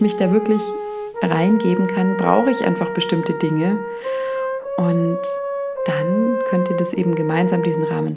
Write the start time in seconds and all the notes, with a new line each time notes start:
0.00 G#4
1.14 A#4
4.03 C5
4.62 C#5
5.76 C5
6.93 A#4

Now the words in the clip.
mich da wirklich reingeben kann, brauche ich einfach bestimmte Dinge. Und dann könnt ihr das eben gemeinsam diesen Rahmen